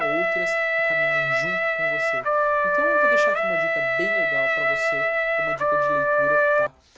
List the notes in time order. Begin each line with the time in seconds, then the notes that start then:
0.00 E5
2.24 D5
3.35 E5
5.59 D5